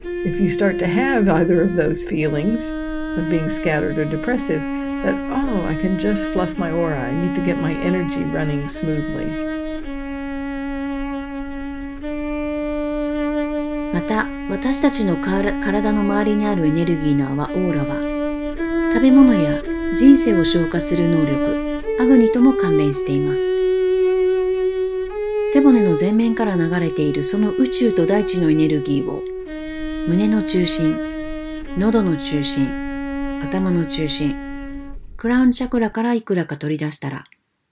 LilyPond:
\new Staff \with { instrumentName = "viola" } { \time 4/4 \tempo 4 = 55 f'2 dis'2 | cis'4 dis'4 cis'2 | dis'4 cis'2 d'4~ | d'4 cis'2. |
d'4 e'8 d'8 e'4 d'4 | a'8 g'8 fis'2 gis'4 | fis'2. dis'4~ | dis'4 cis'2. | }